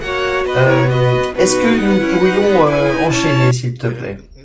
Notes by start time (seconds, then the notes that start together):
0.00 A#3 F#4 C#5 F#5
0.44 B3 B4 D#5
0.65 E4 A#4 C#5
0.88 F#4 B4 D#5
1.34 B2 D#4 F#4 B4
1.75 F#5
1.81 B3 B4
1.99 C#4 E4
2.21 D#4 F#4
2.45 B3 D#4
2.64 E4 G#5
2.90 D#4
3.09 C#4 C#5 A5